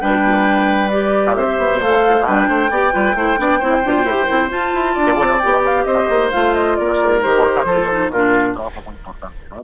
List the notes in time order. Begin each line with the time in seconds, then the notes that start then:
0.00 G3 D4 B4 G5
0.88 G4 D5
1.34 C4 C5 E5
1.57 B3
1.80 A3 A4 F5
2.26 G3 D4 B4 G5
2.48 A3 C5
2.69 B3 G4 D5
2.91 G3 F4 B4
3.14 A3 E4 C5
3.37 B3 D4 D5
3.59 C4 E4 C5
3.84 D4 F4
4.04 E4 G4
4.27 C4 E4
4.50 F4 A5
4.73 E4
4.93 D4 D5
5.21 C4
5.38 B3 G4 G5
5.65 F5
5.84 C4 C5 D#5
6.09 A#3
6.31 A3 F4 F5
6.54 D#5
6.75 A#3 A#4 D5
7.21 D#3 G4 C5
7.64 F3 F4 A4
7.90 D#4
8.11 A#2 D4 F4 A#4